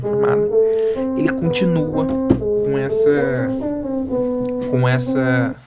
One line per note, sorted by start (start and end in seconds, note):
0.02 0.50 G#3
0.50 0.95 A3
0.95 1.43 C4
1.43 1.91 B3
1.92 2.39 C4
2.39 2.87 G#3
2.88 3.12 A3
3.16 3.36 B3
3.36 3.60 C4
3.60 3.82 D4
3.82 4.06 C4
4.10 5.06 B3
5.06 5.53 C4